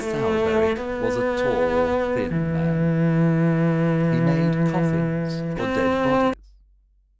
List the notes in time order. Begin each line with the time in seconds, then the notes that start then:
0.00 A3
0.76 B3
2.29 E3
5.58 C4